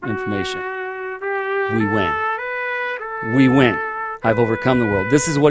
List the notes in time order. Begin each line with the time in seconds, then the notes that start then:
0.02 F#4
1.21 G4
1.79 A4
2.38 B4
2.99 A4
4.22 B4